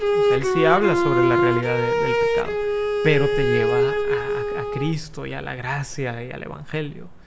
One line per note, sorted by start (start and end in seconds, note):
0.00 0.41 G#4
0.42 0.81 F#4
0.81 1.63 F4
1.63 2.45 A#4
2.45 4.92 G#4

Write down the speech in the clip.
O sea, él sí habla sobre la realidad del pecado, pero te lleva a, a, Cristo y a la gracia y al Evangelio.